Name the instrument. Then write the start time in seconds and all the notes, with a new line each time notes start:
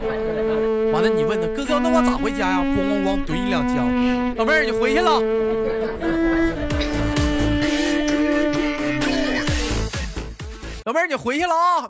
viola
0.01 A3
1.66 B3
2.17 C#4
3.29 B3
4.36 A3
6.01 E4
6.55 D4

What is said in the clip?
完了你问他哥哥那我咋回家呀？咣咣咣怼你两枪，老妹儿你回去了。老妹儿，你回去了啊！